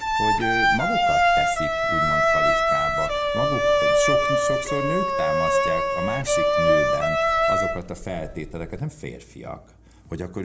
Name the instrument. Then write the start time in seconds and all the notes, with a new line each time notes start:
violin
0.00 A5
0.41 G5
0.79 F5
1.56 E5
3.09 D5
4.66 C#5
6.26 D5
7.00 E5